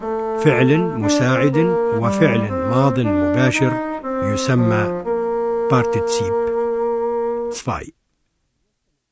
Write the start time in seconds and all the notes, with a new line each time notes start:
0.00 A3
1.00 D4
1.27 C4
1.51 A#3
2.01 G3
2.48 C4
3.03 D4
3.53 D#4
4.02 C4
4.56 F3
5.04 A#3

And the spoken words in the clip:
فعل مساعد وفعل ماض مباشر يسمى بارتيتسيب 2